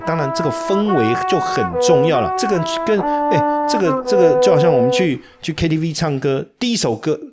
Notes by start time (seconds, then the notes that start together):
0.00 E4
0.87 F#4
1.71 B3
2.12 F#4
2.54 E4
3.01 D4
3.83 C4
4.03 B3